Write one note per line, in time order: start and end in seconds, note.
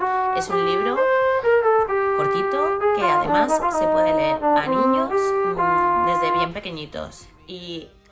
0.00 0.46 F#4
0.50 0.95 G4
0.95 1.42 C5
1.43 1.63 A#4
1.63 1.86 A4
1.88 2.80 G4
2.80 3.01 G#4
3.01 3.24 F4
3.27 3.48 D4
3.48 3.60 D#4
3.61 3.72 F4
3.72 4.40 D#4
4.40 4.63 D4
4.64 5.09 C4
5.09 5.56 G4
5.57 6.50 F4